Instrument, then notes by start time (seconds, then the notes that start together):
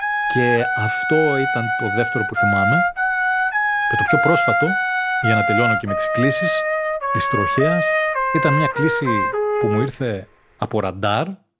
trumpet
0.00 G#5
0.59 F#5
2.35 F5
2.95 F#5
3.51 G#5
4.07 F5
4.65 F#5
5.23 F5
5.87 D#5
7.00 C#5
7.58 D#5
8.14 C5
8.75 A#4
9.05 C5
9.33 G#4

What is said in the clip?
και αυτό ήταν το δεύτερο που θυμάμαι και το πιο πρόσφατο για να τελειώνω και με τις κλήσεις της τροχέας ήταν μια κλήση που μου ήρθε από ραντάρ